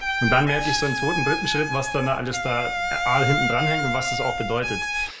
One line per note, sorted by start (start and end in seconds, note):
0.00 0.46 G5
0.46 2.31 G#5
2.31 4.62 F5
4.62 5.08 G#5